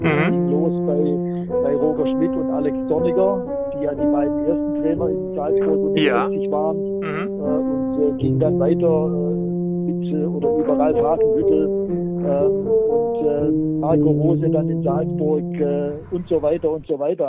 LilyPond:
\new Staff \with { instrumentName = "tuba" } { \time 4/4 \tempo 4 = 121 f2. b4 | c'2 b4 cis'4 | d'2 fis4 g4~ | g2. c'4~ |
c'8 c8 f2.~ | f4 ais8 c'8 ais8 a8 g4 | f4 g8 a8 ais4 dis4 | d4 e4 f2 | }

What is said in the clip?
Mhm. Das ging los bei, bei Roger Schmidt und Alex Zorniger, die ja die beiden ersten Trainer in Salzburg und in ja. Leipzig waren mhm. äh, und äh, ging dann weiter äh, mit äh, oder über Ralf Hasenhüttel ähm, und äh, Marco Rose dann in Salzburg äh, und so weiter und so weiter.